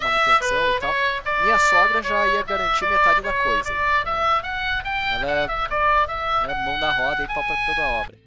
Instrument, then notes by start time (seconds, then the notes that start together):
oboe
0.00 E5
0.40 B4
0.80 C#5
1.25 D5
2.03 C#5
2.47 E5
2.81 D5
3.23 C#5
3.64 D5
4.05 E5
4.43 F#5
4.84 G5
5.27 F#5
5.48 E5
5.70 D5
6.07 E5
6.48 F#5
7.28 G#5